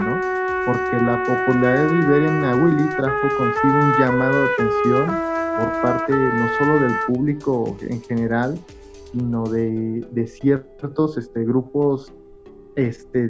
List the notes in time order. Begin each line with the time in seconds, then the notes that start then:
0.00 F#4
3.06 G#4
3.55 A4
4.07 B4
4.58 G#4
5.07 E4
6.11 A4
7.12 G4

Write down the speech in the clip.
¿no? Porque la popularidad del ver en Willy trajo consigo un llamado de atención por parte no solo del público en general, sino de, ciertos este, grupos este,